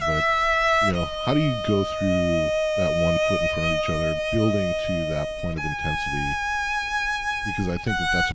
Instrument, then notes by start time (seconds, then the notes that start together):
violin
0.00 E5
0.94 D#5
5.57 G#5
7.86 F#5